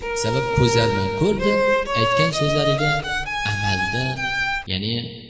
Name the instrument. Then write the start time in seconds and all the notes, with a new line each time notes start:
violin
0.01 A#4
1.38 C5
1.85 C#5
2.32 D#5
2.78 F5
3.03 F#5
3.25 G#5
4.16 G5